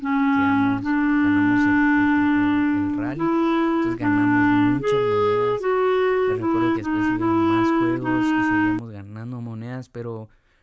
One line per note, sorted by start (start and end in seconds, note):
0.00 0.80 C#4
0.81 3.16 D4
3.16 3.96 E4
4.00 4.80 D4
4.80 5.60 G#4
5.60 6.38 F#4
6.38 6.78 E4
6.80 7.17 D#4
7.17 7.97 E4
8.01 8.79 D#4